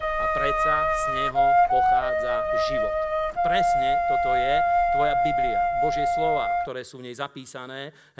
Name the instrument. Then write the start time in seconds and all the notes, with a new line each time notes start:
flute
0.00 D#5
1.33 F5
1.67 F#5
1.99 D#5
3.35 F5